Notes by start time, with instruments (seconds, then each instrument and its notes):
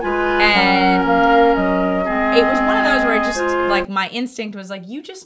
0.00 bassoon G#3, clarinet F4, oboe B4, flute G#5
0.52 bassoon F#3, clarinet C#4, oboe A#4, flute F#5
1.03 bassoon A#3, flute F5
1.54 bassoon F#3, flute D#5
2.04 bassoon G#3, clarinet C4, oboe G#4
3.34 clarinet F4, flute C5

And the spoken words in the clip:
And it was one of those where I just like my instinct was like, you just